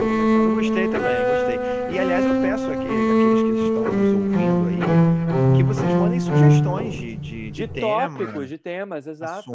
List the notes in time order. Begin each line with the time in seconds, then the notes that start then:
0.00 A3
0.97 B3
1.92 C4
2.89 A3
3.89 G3
4.34 F3
4.85 E3
5.31 C3
5.81 F3
6.29 D3